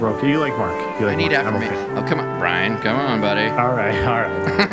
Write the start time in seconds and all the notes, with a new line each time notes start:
0.00 F#3 D4 A4 D5
0.48 C5
0.93 G3 G4 B4
1.87 C3 E4 A4
2.80 D3 D4 F#4
3.74 G3 G4 A#4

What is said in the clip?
we're okay. You like Mark. You like I need Mark. Affirmation. okay. Oh, come on, Brian. Come on, buddy. All right, all right. All right.